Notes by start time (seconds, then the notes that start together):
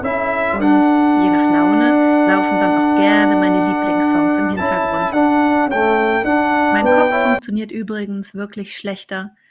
0.00 C#4 E4 A4 E5
0.58 D4 F#5
4.56 C#4 E4 A5
5.11 D4 F#5
5.66 C#4 G5
5.73 A3
6.24 D4 F#5
6.81 B3 B4 G5
7.10 E4 C#5